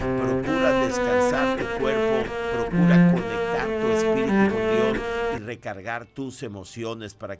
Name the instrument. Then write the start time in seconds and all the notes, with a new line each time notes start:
cello
0.00 C3
0.46 C4
0.90 B3
1.34 C4
1.61 A#3
1.80 A3
2.26 A#3
2.71 F3
3.18 A#3
3.62 A3
4.28 G3
4.49 A3
4.96 A#3